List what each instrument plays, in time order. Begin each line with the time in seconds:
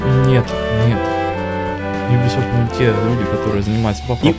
0.00 bassoon G3, cello B3, flute D4, clarinet G4
0.42 bassoon F#3, cello A3, clarinet D5
0.87 bassoon E3, cello E4, flute G4, clarinet C5
1.34 bassoon F#3, cello D4, flute A4
1.76 bassoon G3, flute G4, clarinet B4
2.66 bassoon A3, cello C4, flute F4, clarinet A4
2.92 bassoon A#3
3.13 bassoon C4, flute E4, clarinet G4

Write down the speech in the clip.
нет, нет. Ubisoft не те люди, которые занимаются И поправкой.